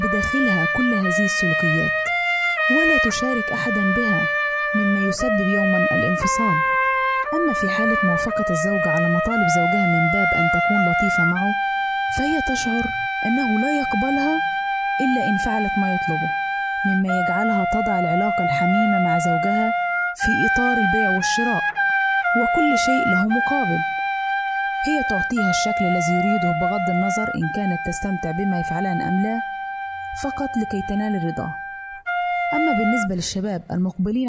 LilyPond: \new Staff \with { instrumentName = "trumpet" } { \time 4/4 \tempo 4 = 58 d''4 dis''4 f''8 dis''8 d''4~ | d''4 dis''4 c''4 d''4 | dis''4 f''2 g''4~ | g''1~ |
g''8 f''2. g''8~ | g''8 gis''8 g''8 f''4 g''4.~ | g''8 f''2 g''4.~ | g''2. f''4 | }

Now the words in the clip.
بداخلها كل هذه السلوكيات ولا تشارك أحدا بها مما يسبب يوما الانفصال أما في حالة موافقة الزوجة على مطالب زوجها من باب أن تكون لطيفة معه فهي تشعر أنه لا يقبلها إلا إن فعلت ما يطلبه مما يجعلها تضع العلاقة الحميمة مع زوجها في إطار البيع والشراء وكل شيء له مقابل هي تعطيها الشكل الذي يريده بغض النظر إن كانت تستمتع بما يفعلان أم لا فقط لكي تنال الرضا. أما بالنسبة للشباب المقبلين